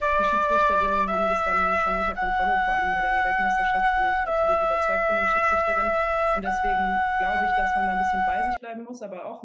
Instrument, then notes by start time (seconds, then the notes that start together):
flute
0.00 D5
1.07 E5
2.15 F#5
4.26 E5
6.43 F#5